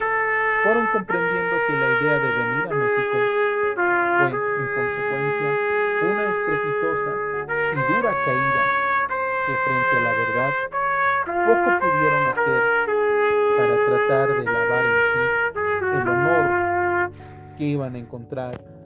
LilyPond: \new Staff \with { instrumentName = "trumpet" } { \time 4/4 \tempo 4 = 112 a'2 ais'2~ | ais'4 gis'2 f'4 | gis'1~ | gis'2 ais'8 c''8 cis''4~ |
cis''4 c''2. | cis''4 f'4 c''4 ais'4 | gis'2. ais'4~ | ais'4 gis'8 fis'8 f'2 | }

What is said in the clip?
fueron comprendiendo que la idea de venir a México fue, en consecuencia, una estrepitosa y dura caída que frente a la verdad poco pudieron hacer para tratar de lavar en sí el honor que iban a encontrar